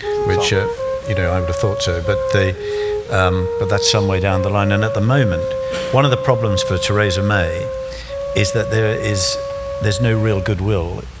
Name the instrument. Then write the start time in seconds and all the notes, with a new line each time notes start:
horn
0.02 G#4
0.50 A#4
0.76 C5
1.01 C#5
2.02 C5
2.54 G#4
3.05 A#4
4.28 C5
4.54 C#5
5.05 C5
8.06 C#5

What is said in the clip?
which, uh, you know, I would have thought so. But, they, um, but that's some way down the line. And at the moment, one of the problems for Theresa May is that there is, there's no real goodwill